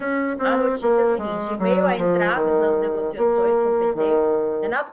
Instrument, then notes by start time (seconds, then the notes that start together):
bassoon
0.00 C#4
0.38 C4
0.81 A#3
1.18 G#3
1.58 F#3
1.97 F3
2.34 D#3
3.17 A#3
3.95 D#3